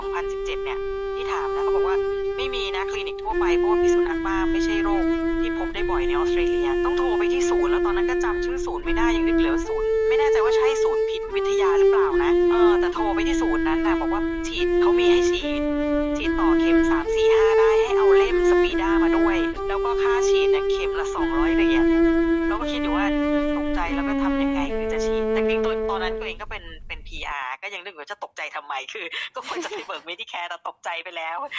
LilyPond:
\new Staff \with { instrumentName = "viola" } { \time 4/4 \tempo 4 = 73 g'1 | f'4 e'2 f'4~ | f'2~ f'8. e'4 a'16~ | a'4.~ a'16 g'4 f'4 e'16~ |
e'4.~ e'16 f'4 d'4 e'16~ | e'8. a'4 g'8 f'8 e'4 g'16~ | g'4.~ g'16 e'4.~ e'16 d'8~ | d'4 cis'4 a2 | }